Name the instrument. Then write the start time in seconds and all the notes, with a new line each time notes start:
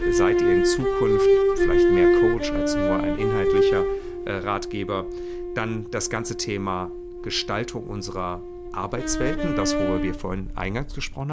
viola
0.00 F4
0.80 G4
1.57 F4
2.38 D4
3.18 G4
3.98 F4
8.97 D#4
9.37 D4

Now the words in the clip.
seid ihr in Zukunft, vielleicht mehr Coach als nur ein inhaltlicher äh, Ratgeber. Dann das ganze Thema Gestaltung unserer Arbeitswelten, das, worüber wir vorhin eingangs gesprochen